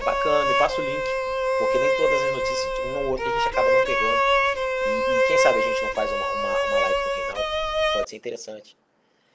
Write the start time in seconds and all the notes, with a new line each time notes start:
0.00 C#5
0.68 C5
3.17 A#4
3.52 C5
3.85 C#5
4.55 C5
5.95 C#5
7.35 D#5